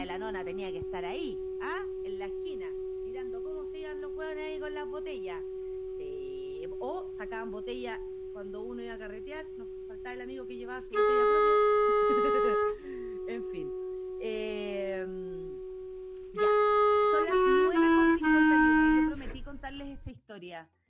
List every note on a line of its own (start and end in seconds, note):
0.00 10.91 F#4
10.93 12.74 G#4
12.74 16.35 F#4
16.35 17.26 G#4
17.27 17.71 F#4
17.71 18.17 E4
18.20 19.11 D#4